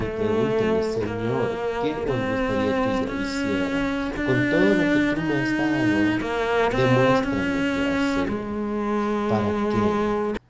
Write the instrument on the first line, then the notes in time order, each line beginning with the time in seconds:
cello
0.00 A3
1.06 A#3
2.07 C4
3.08 C#4
4.16 D4
5.17 D#4
6.20 A#3
6.71 C4
7.23 C#4
8.28 G#3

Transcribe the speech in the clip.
y pregúntenle, Señor, ¿qué os gustaría que yo hiciera? Con todo lo que tú me has dado, demuéstrame qué hacer. ¿Para qué?